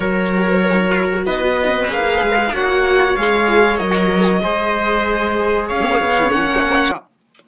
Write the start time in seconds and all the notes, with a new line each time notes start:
0.00 F#3 F#4 A#4 C#5
1.26 B3 B4 D#5
1.87 A#3 G#4 F5
2.22 G#3
2.52 A#3 F#4 C#5 F#5
3.16 G#3 G#4 F5
3.77 F#3 A#4 D#5
4.42 G#3 G#4 C5
5.67 C#4 C#5 F5
6.00 B3
6.31 A#3 C#4 F#5